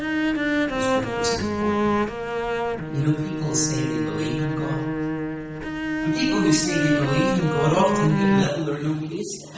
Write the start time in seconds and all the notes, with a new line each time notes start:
0.00 D#4
0.35 D4
0.69 C4
1.03 A#3
1.41 G#3
2.08 A#3
2.79 D#3
5.62 D#4
6.68 D4
7.05 C4
7.38 A#3
7.75 G#3
8.10 G3